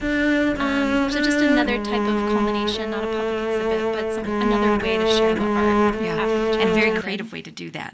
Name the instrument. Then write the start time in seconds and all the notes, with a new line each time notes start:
cello
0.01 D4
0.56 C#4
1.11 D4
1.65 G#3
2.73 A3
4.25 G#3
4.81 A3
5.38 G#3
5.93 A3